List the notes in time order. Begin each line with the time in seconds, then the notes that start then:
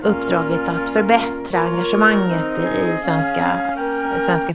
0.00 A#2 C#4 F4 A#4
1.50 A#3 F4 A#4 C#5
2.25 C4 D#4 D#5
2.63 G#4
3.01 C#4 F5
3.37 C4
3.59 C#4
3.75 A#3 A#4 G5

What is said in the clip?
uppdraget att förbättra engagemanget i svenska, svenska